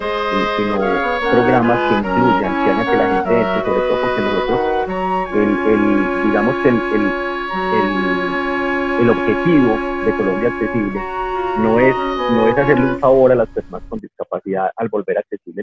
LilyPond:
<<
  \new Staff \with { instrumentName = "flute" } { \time 4/4 \tempo 4 = 148 dis''2 f''4 fis''4 | gis''4 ais''4 gis''4 fis''4 | e''4 dis''2 fis''4 | ais''4 gis''2.~ |
gis''2~ gis''8 ais''4 gis''8~ | gis''1~ | gis''2. ais''4~ | ais''2 gis''2 | }
  \new Staff \with { instrumentName = "oboe" } { \time 4/4 c''2 cis''2 | b'4 ais'4 cis''2 | ais'4 b'2. | cis''1~ |
cis''1~ | cis''1~ | cis''1~ | cis''4 dis''2 cis''8 b'8 | }
  \new Staff \with { instrumentName = "clarinet" } { \time 4/4 gis'2. cis'8 dis'8 | f'4 cis'4 e'4 cis'4 | fis'1~ | fis'4 f'2.~ |
f'2~ f'8 fis'4 f'8~ | f'1~ | f'2. fis'4~ | fis'2. f'4 | }
  \new Staff \with { instrumentName = "bassoon" } { \time 4/4 gis2 cis'8 b8 ais4 | gis4 fis4 cis'4 ais4 | fis4 b2 dis4 | fis4 cis'2.~ |
cis'2~ cis'8 fis4 cis'8~ | cis'1~ | cis'2. fis'4 | f'4 dis'8 cis'8 b4 cis'4 | }
>>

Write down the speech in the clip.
y- sino programas que incluyan, que hagan que la gente entre, sobre todo porque nosotros, el, el, digamos que el, el, el, el objetivo de Colombia Accesible no es, no es hacerle un favor a las personas con discapacidad al volver accesible